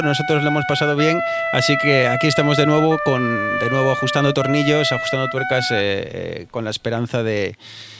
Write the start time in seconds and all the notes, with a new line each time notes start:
0.00 F#5
0.97 E5
2.89 D5
4.38 E5
5.35 F#5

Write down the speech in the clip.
Nosotros lo hemos pasado bien. Así que aquí estamos de nuevo, con, de nuevo ajustando tornillos, ajustando tuercas, eh, eh, con la esperanza de,